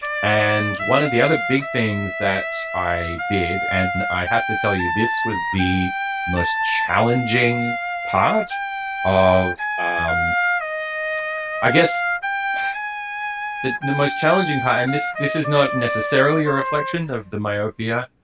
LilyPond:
\new Staff \with { instrumentName = "trumpet" } { \time 4/4 \tempo 4 = 113 d''4. e''8 f''4 e''4~ | e''2 f''2 | g''4 a''4 ais''8 g''4. | a''4 f''2. |
g''2 gis''4 f''4 | dis''2 f''4 g''4 | gis''2 g''2 | f''8 dis''8 d''2 c''4 | }